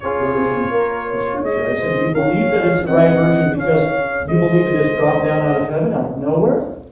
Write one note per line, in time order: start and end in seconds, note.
0.00 0.36 C#4
0.00 1.45 F4
0.00 0.71 G#4
0.00 1.41 C#5
0.36 0.71 C4
0.71 1.42 A#3
0.71 1.06 A#4
1.07 1.78 C#5
1.42 2.13 G#3
1.42 5.70 G#4
1.42 2.14 D#5
1.79 2.14 C5
2.14 2.86 C#4
2.14 2.85 C#5
2.14 2.85 F5
2.85 3.56 C4
2.85 3.54 D#5
2.85 3.57 F#5
3.54 4.27 C#4
3.54 4.26 C#5
3.54 4.27 F5
4.27 5.70 G#3
4.27 5.70 C5
4.27 5.70 D#5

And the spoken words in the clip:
version of Scripture? I said, do you believe that it's the right version because you believe it just dropped down out of heaven, out of nowhere?